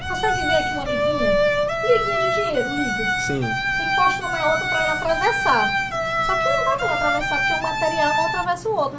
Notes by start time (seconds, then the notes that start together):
0.00 F#5
0.85 D5
1.68 E5
2.54 F#5
3.41 G5
4.21 F#5
5.08 G5
5.91 E5
6.78 F5
7.20 G5
7.61 A5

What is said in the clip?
Consegue ver aqui uma liguinha? Liguinha de dinheiro, liga. Sim. Você encosta uma na outra pra ela atravessar. Só que não dá pra ela atravessar, porque o material não atravessa o outro.